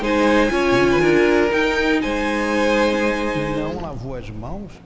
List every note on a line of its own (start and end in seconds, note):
0.00 0.50 G#3
0.00 0.49 D#4
0.00 0.51 C5
0.00 1.52 G#5
0.49 1.00 C#4
0.49 1.49 F4
0.49 0.89 C#5
0.90 1.00 B4
1.00 1.51 D4
1.00 1.99 A#4
1.50 3.73 D#4
1.50 2.02 D#4
1.50 2.01 G5
2.01 3.78 G#3
2.01 3.75 C5
2.01 3.74 G#5